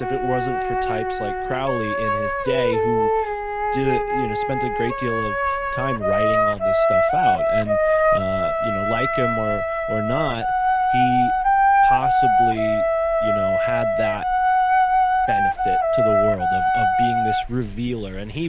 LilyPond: \new Staff \with { instrumentName = "flute" } { \time 4/4 \tempo 4 = 110 fis'2. cis''4~ | cis''8 b'8 a'4 gis'2~ | gis'4 cis''2 dis''4 | e''4 fis''8 e''8 dis''4 e''4~ |
e''2. fis''4~ | fis''4 g''4 fis''4 e''4~ | e''2 fis''2 | g''8 fis''8 e''4 fis''2 | }